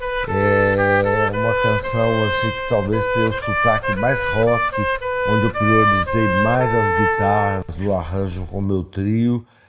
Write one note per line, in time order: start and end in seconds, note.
0.00 0.26 B4
0.27 0.77 A4
0.77 1.03 G4
1.04 1.30 A4
1.32 1.82 B4
1.82 2.88 C5
2.92 3.30 B4
3.30 3.41 C5
3.41 3.80 D5
3.82 3.95 C5
3.96 4.46 B4
4.46 4.72 D5
4.72 4.98 C5
5.00 5.53 B4
5.53 6.06 D5
6.06 6.58 C5
6.58 7.63 A4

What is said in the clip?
É uma canção assim que talvez tenha o sotaque mais rock, onde eu priorizei mais as guitarras do arranjo com meu trio.